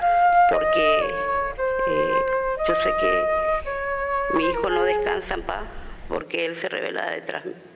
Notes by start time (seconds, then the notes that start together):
0.00 F5
0.52 D#5
1.01 C#5
1.57 C5
2.57 D#5
3.65 C#5
4.41 C5
4.52 A#4
4.68 G#4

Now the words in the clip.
porque eh, yo sé que mi hijo no descansa en paz porque Él se revela detrás,